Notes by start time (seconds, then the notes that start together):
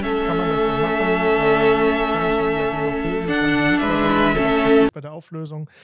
0.00 A3 C#4 A4 E5
3.27 D4 F#5
3.78 G#3 B4 E5
4.35 A3 C#4 A4